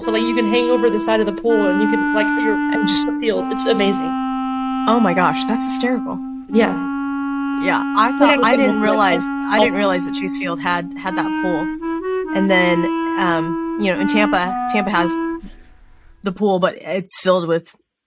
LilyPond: \new Staff \with { instrumentName = "clarinet" } { \time 4/4 \tempo 4 = 125 e'2. d'4~ | d'2. c'4~ | c'1~ | c'4. cis'2~ cis'8~ |
cis'1~ | cis'2. dis'4~ | dis'8 e'8 fis'8 dis'8 e'2~ | e'4 d'4 b4 e'4 | }